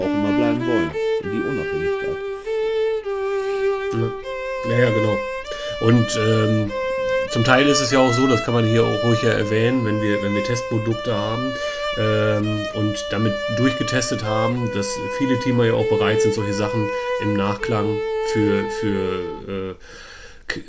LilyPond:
\new Staff \with { instrumentName = "violin" } { \time 4/4 \tempo 4 = 99 d'4 e'8 a'8 g'2 | a'4 g'2 c''4~ | c''4 d''2 c''4 | d''4 e''4 d''4. c''8~ |
c''2 d''2~ | d''8 dis''8 d''2~ d''8 c''8 | b'2 a'4 b'4~ | b'4 a'2. | }